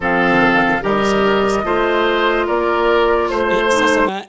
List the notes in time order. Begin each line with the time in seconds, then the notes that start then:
0.00 F3 C4 A4 F5
0.81 G3 G4 A#4 D#5
1.63 A3 F4 C5
2.46 A#3 A#4 D5
3.28 A3 C5
3.71 D#4